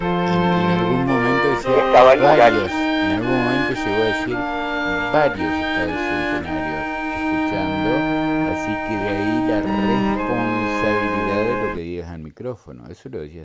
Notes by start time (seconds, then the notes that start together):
0.00 F3 F4 A4 C5
1.06 A#3 A#4 D5
1.62 C4 G4 C5 D#5
2.12 D4 F4 A#4 F5
2.66 D#4 G5
3.19 D4 F4 G#5
3.71 D#4 G5
4.28 A#3 D4 F5
5.34 D#4 G5
5.86 D4 F4 G#5
6.41 D#4 G5
7.52 D#3
8.53 D#4
9.65 G3 A#5
10.15 G#3 C5 G#5